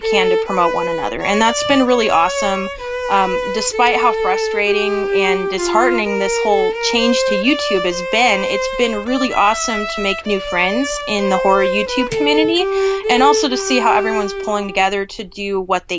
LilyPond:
\new Staff \with { instrumentName = "violin" } { \time 4/4 \tempo 4 = 129 a'4 b'4. cis''8 d''4 | cis''2 b'2 | a'2 g'2 | f'4 ais'4 a'8 ais'8 c''4 |
d''4 c''2~ c''8 d''8 | e''2 d''2 | c''4. b'8 a'4 g'4 | a'4 g'2. | }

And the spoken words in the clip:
can to promote one another. And that's been really awesome. Um, despite how frustrating and disheartening this whole change to YouTube has been, it's been really awesome to make new friends in the horror YouTube community and also to see how everyone's pulling together to do what they